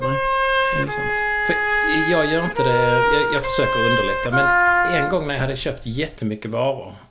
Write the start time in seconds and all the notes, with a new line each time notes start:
0.00 C5
0.87 G#4
2.55 A#4
3.42 C5
4.31 F4